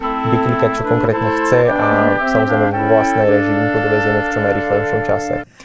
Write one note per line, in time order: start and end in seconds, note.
0.00 1.61 A3
0.00 0.81 C4
0.00 1.10 E4
0.00 0.81 A4
0.82 1.09 D4
0.82 1.10 B4
1.10 1.65 E4
1.10 1.65 A4
1.10 1.64 C5
1.64 2.20 B3
1.64 2.20 D4
1.64 2.72 G4
1.64 2.18 D5
2.18 2.70 C4
2.18 2.45 C4
2.18 2.46 E5
2.45 2.73 D4
2.45 2.71 F5
2.70 3.24 C#4
2.70 3.25 E4
2.70 5.44 A4
2.70 3.25 G5
3.25 4.34 D4
3.25 5.43 D4
3.25 5.44 F5
4.36 5.44 D3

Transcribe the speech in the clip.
vyklikať, čo konkrétne chce a mm. samozrejme vo vlastnej režii mu to dovezieme v čo najrýchlejšom čase.